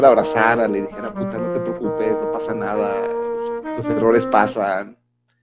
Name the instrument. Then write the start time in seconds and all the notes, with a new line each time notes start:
bassoon
0.01 D#3
0.90 G#3
1.14 G3
1.34 F3
1.81 D#3
2.72 A#3
3.63 D#4
3.82 D4
4.08 C4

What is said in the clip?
la abrazara, le dijera, puta, no te preocupes, no pasa nada, los errores pasan.